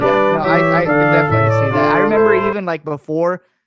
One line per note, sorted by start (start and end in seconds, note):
0.00 0.43 G3
0.00 0.42 D4
0.00 0.40 B4
0.00 0.42 D5
0.40 0.84 E3
0.40 0.84 G4
0.40 0.83 C#5
0.40 0.85 E5
0.84 1.27 D3
0.84 1.70 A4
0.84 1.28 D5
0.84 1.30 F5
1.29 1.70 A2
1.29 1.71 C#5
1.29 1.49 E5
1.49 2.13 D5
1.70 2.12 D4
1.70 2.12 F4
1.70 2.53 A4
2.12 2.53 A3
2.12 2.53 E4
2.12 2.53 C5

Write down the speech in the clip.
Yeah. No, I I can definitely see that. I remember even like before